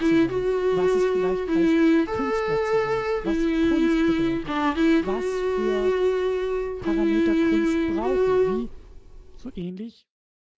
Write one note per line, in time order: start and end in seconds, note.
0.00 0.29 E4
0.29 1.47 F#4
1.47 2.07 E4
2.07 3.25 A4
3.25 4.43 E4
4.47 4.76 D4
4.76 5.03 E4
5.03 6.81 F#4
6.84 8.02 E4
8.02 8.61 F#4